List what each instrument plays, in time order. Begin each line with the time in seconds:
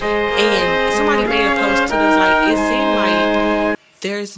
0.00 cello G#3, horn G#4, oboe C5, trumpet D#5
0.29 cello A#3
0.64 cello C4
0.92 cello G#3
1.26 cello C#4, oboe C#5, trumpet F5
1.56 oboe C5
1.89 horn D#4, cello D#4, oboe A#4, trumpet G5
2.49 oboe C5
2.56 cello G#3, trumpet G#5